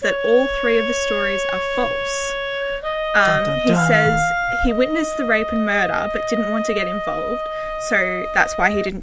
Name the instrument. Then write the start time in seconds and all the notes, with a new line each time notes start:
clarinet
0.02 C#5
2.82 D#5
3.75 F5
4.68 D#5